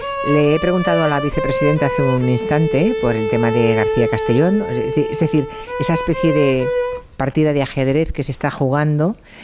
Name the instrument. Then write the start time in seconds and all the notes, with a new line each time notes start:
violin
0.00 C#5
0.43 D5
1.32 C5
1.76 B4
2.21 A4
5.66 B4
6.12 C5
6.59 B4